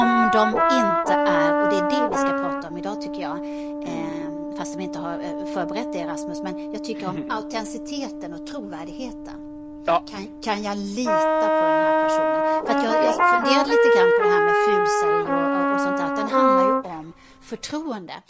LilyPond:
\new Staff \with { instrumentName = "trombone" } { \time 4/4 \tempo 4 = 114 fis'4 e'4 d'2 | cis'4 d'2.~ | d'1~ | d'1~ |
d'1~ | d'4 dis'2. | cis'8 dis'8 f'8 cis'8 ais'4 gis'4~ | gis'4 cis'2 c'4 | }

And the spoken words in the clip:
Om de inte är, och det är det vi ska prata om idag tycker jag, eh, fast vi inte har eh, förberett det Rasmus, men jag tycker om autenticiteten och trovärdigheten. Ja. Kan, kan jag lita på den här personen? För att jag, Ja. jag funderade lite grann på det här med fulsälj och, och, och sånt där. Den handlar ju om förtroende.